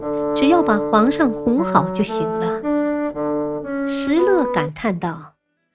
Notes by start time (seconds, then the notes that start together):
0.00 D3
1.56 F#3
2.07 A3
2.62 D4
3.13 D3
3.62 C#4
4.16 B3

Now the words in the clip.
只要把皇上哄好就行了。石勒感叹道